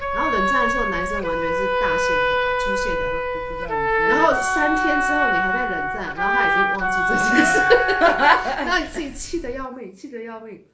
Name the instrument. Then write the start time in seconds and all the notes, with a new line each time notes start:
oboe
0.00 C#5
1.23 B4
3.69 A4
4.29 F#4
6.16 G4
6.78 F#4